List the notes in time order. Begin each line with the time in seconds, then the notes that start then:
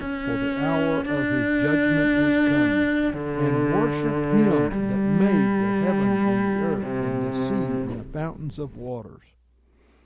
0.00 C#4
1.05 D4
3.13 D3
4.71 G3
6.83 C3